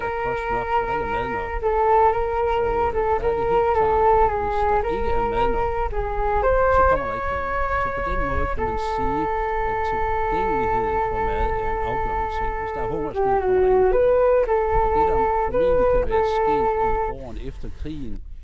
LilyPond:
\new Staff \with { instrumentName = "flute" } { \time 4/4 \tempo 4 = 112 ais'2. a'4 | ais'4. a'8 ais'4 a'4 | gis'4 ais'2 gis'4 | c''4 cis''2. |
a'1~ | a'1~ | a'8 g'8 fis'4 b'4 a'4~ | a'4 b'4 a'2 | }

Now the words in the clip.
er kost nok, hvor der ikke er mad nok. Og øh, der er det helt klart, at hvis der ikke er mad nok, så kommer der ikke fedme. Så på den måde kan man sige, at tilgængeligheden for mad er en afgørende ting. Hvis der er hungersnød, kommer der ingen fedme. Og det, der formentlig kan være sket i årene efter krigen,